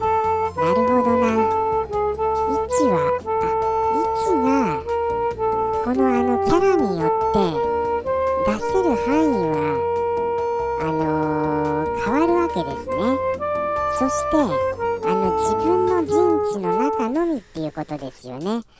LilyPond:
\new Staff \with { instrumentName = "saxophone" } { \time 4/4 \tempo 4 = 112 a'4 b'4. a'4 gis'8 | a'4 b'4 a'2~ | a'4 ais'4 a'4 g'4~ | g'4 a'4 ais'4 c''4 |
ais'1~ | ais'1 | c''4 d''2 c''8 ais'8 | a'2 gis'4 a'4 | }